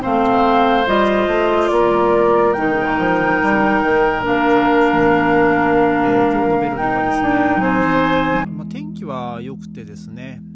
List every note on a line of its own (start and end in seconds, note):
0.00 0.86 A3
0.00 0.85 C4
0.00 1.70 C5
0.00 0.87 F5
0.86 1.27 G3
0.86 2.55 F4
0.86 1.67 D#5
1.27 1.69 A3
1.67 2.54 A#3
1.67 7.62 A#4
1.67 2.52 D5
2.52 2.98 D#3
2.52 4.22 D#4
2.52 4.21 G5
2.98 3.40 F3
3.42 3.82 G3
3.82 4.24 D#3
4.22 6.76 A#3
4.22 6.76 D4
4.22 6.76 F5
6.76 7.19 D#4
6.76 8.45 D#4
6.76 7.60 G5
7.21 7.59 D4
7.59 8.44 C4
7.59 8.45 C5
7.59 8.45 G#5